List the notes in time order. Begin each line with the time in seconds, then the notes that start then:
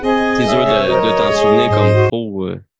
0.00 C4 G#4 D#5 G#5
0.46 C#4 E5
0.67 C#5
0.85 F#3 A#4 D#5
1.27 G#3 G#4
1.68 G#2 C5
1.91 F#4